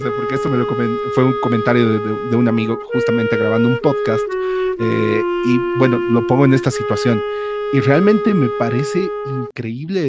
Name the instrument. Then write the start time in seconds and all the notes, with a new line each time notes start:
clarinet
0.00 G#4
2.88 A#4
3.81 G#4
4.27 F#4
4.76 F4
6.68 G#4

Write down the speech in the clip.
sea, porque esto me lo fue un comentario de, un amigo justamente grabando un podcast, eh, y bueno, lo pongo en esta situación. Y realmente me parece increíble